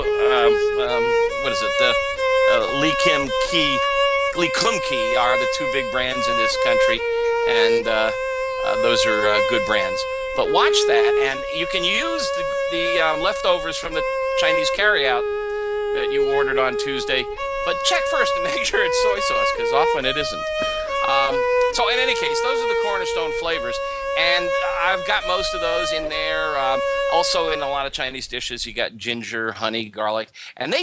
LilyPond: \new Staff \with { instrumentName = "violin" } { \time 4/4 \tempo 4 = 69 gis'4 ais'8 cis''4 c''8 cis''8. c''16 | cis''4 c''2 cis''8 c''8 | ais'4 c''2. | gis'4 cis''2. |
c''4 gis'2. | cis''4. b'8 cis''8 ais'8 dis''4 | cis''8 b'8 ais'2 cis''4~ | cis''4 dis''4 cis''2 | }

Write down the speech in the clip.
um, um, what is it? The uh, Lee Kum Kee, Lee are the two big brands in this country, and uh, uh, those are uh, good brands. But watch that, and you can use the the um, leftovers from the Chinese carryout that you ordered on Tuesday. But check first to make sure it's soy sauce because often it isn't. Um, so, in any case, those are the cornerstone flavors, and I've got most of those in there. Um, also, in a lot of Chinese dishes, you got ginger, honey, garlic, and they